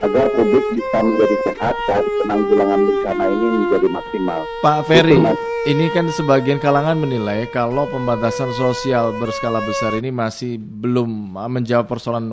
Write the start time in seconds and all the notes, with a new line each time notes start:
0.00 G#4
0.78 C5
1.56 A#4
1.95 G#4
2.32 G4
3.09 F4
3.85 A#4
7.71 B4
9.24 C#5